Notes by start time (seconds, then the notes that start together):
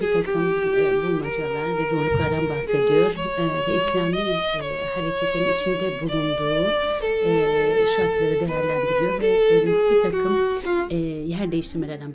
0.00 G#4
0.25 G4
1.22 A#4
2.67 G#4
3.16 C#5
4.12 D#5
4.60 C#5
6.08 D5
7.00 A4
8.47 B4
9.20 A4
9.66 G#4
10.13 F#4
10.65 F4